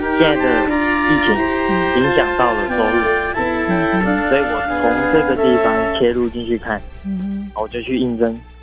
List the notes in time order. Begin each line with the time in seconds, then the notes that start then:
0.00 D#4 G4 A#4 G5
0.34 C5 A5
0.65 D4 F4 D5 A#5
1.35 E4 G4 C5
2.02 F4 A5
2.67 B3 D5 G5
3.01 A3
3.33 B3 E4 A4 A5
3.67 C#4 G5
4.03 D4 F5
4.67 B3 G#4
5.34 A3 C#4 A4 E5